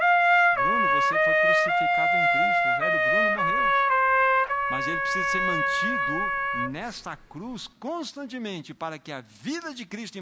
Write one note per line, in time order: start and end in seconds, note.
0.00 0.56 F5
0.56 1.12 C#5
1.12 1.68 D#5
1.68 2.80 F5
2.80 3.36 D#5
3.37 3.89 C#5
3.89 4.46 C5
4.48 6.73 C#5